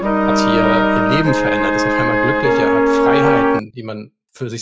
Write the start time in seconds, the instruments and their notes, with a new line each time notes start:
0.00 bassoon G3, clarinet D#4, oboe A#4, flute D#5
1.22 bassoon G#3, oboe G#4, flute C5
2.42 bassoon A#3, clarinet C#4, flute C#5
3.03 oboe G4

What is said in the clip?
hat hier ihr Leben verändert, ist auf einmal glücklicher, hat Freiheiten, die man für sich